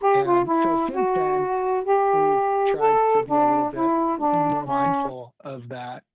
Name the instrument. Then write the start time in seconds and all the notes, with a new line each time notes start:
saxophone
0.01 G4
0.23 F4
0.44 E4
0.91 F#4
1.84 G4
2.78 A4
3.26 D4
3.73 E4
4.18 D4
4.63 C#4